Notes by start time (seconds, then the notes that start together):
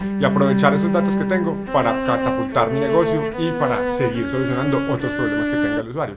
0.00 G3
1.67 C4
2.51 A3
3.32 B3
4.14 C#4
5.00 D4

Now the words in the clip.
y aprovechar esos datos que tengo para catapultar mi negocio y para seguir solucionando otros problemas que tenga el usuario.